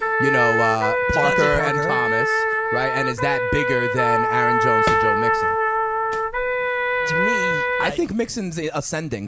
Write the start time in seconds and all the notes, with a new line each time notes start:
0.00 A4
0.80 B4
1.58 A4
3.18 B4
3.96 A4
6.32 B4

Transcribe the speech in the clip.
you know uh, Parker, and Thomas, right? And is that bigger than Aaron Jones to Joe Mixon? To me, I, think Mixon's ascending.